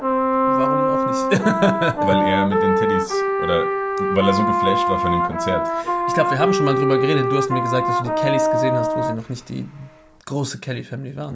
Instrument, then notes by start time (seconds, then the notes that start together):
trombone
0.00 C4
1.40 E4
1.95 D4
2.50 A4
3.09 G4
4.19 F4
5.31 E4
5.86 F4
6.38 G4
7.49 F4
8.06 D#4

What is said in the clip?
warum auch nicht? Weil er mit den Teddys, oder weil er so geflasht war von dem Konzert. ich glaube, wir haben schon mal drüber geredet. Du hast mir gesagt, dass du die Kellys gesehen hast, wo sie noch nicht die große Kelly-Family waren.